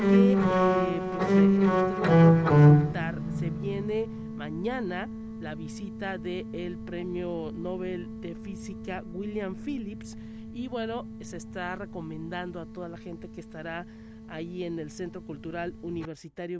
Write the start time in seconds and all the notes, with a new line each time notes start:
0.00 G3
0.41 F#3
1.25 G3
1.65 F#3
2.07 E3
2.49 D3
2.87 A3